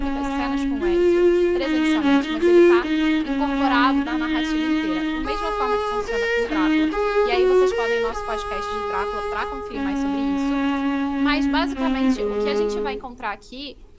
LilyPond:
\new Staff \with { instrumentName = "viola" } { \time 4/4 \tempo 4 = 148 cis'2 f'2 | dis'4 cis'8 dis'8 f'4 dis'4 | cis'2 dis'2~ | dis'4 gis'2 ais'4 |
dis'4 gis'4 fis'4 ais'4 | gis'1 | cis'1~ | cis'4 c'4 gis2 | }